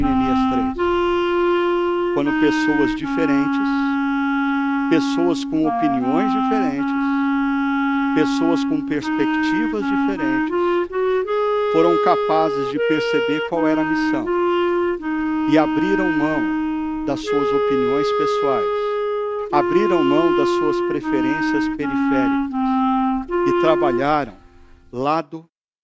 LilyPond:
\new Staff \with { instrumentName = "clarinet" } { \time 4/4 \tempo 4 = 80 c'4 f'2 dis'4 | cis'2.~ cis'8 ais8 | c'4 cis'2. | dis'4 cis'8 dis'8 f'8 fis'8 gis'4~ |
gis'4 ais'4 dis'4 f'4 | dis'2. gis'4~ | gis'2 f'2 | dis'4 cis'4 c'4 f'4 | }